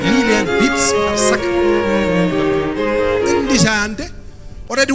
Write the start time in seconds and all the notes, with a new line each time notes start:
0.00 A#3 C#4 A#4 F#5
0.24 C4 D#4
0.45 C#4 F4 G#4 F5
0.56 F#4
0.68 G#4 C#5
0.93 G#3 D#5
1.15 F#4 C5
1.36 A#3 F4 A#4 C#5
1.61 G#3
1.84 G3 D#4
2.06 F3
2.29 D#3 G4
2.75 G#3 G#4 C5
2.98 A#3
3.20 C#4 F4 A#4
3.44 A#3 C#4 C5
3.56 C#5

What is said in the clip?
ሚሊዮን ቢትስ ፐር ሰከንድ ወደ ብሬ እንዲህ ሳይ አንዴ ኦልሬዲ